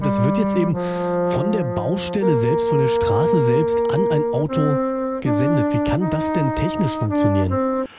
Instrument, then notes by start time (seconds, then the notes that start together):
bassoon
0.00 G3
0.72 F3
2.20 A#3
4.47 C4
5.24 D4
5.99 D#4
7.08 D4
7.49 C4